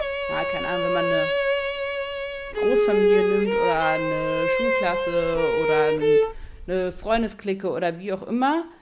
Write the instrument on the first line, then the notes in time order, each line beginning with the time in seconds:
violin
0.00 C#5
2.54 G#4
3.45 A#4
3.80 C5
5.35 A#4
6.00 A4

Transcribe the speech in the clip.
Ja, keine Ahnung, wenn man eine Großfamilie nimmt oder eine Schulklasse oder ein, eine Freundesklicke oder wie auch immer,